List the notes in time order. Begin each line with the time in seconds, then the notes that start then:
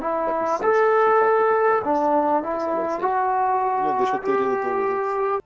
0.00 E4
0.62 A4
1.84 D4
2.42 E4
3.01 F#4
4.22 G4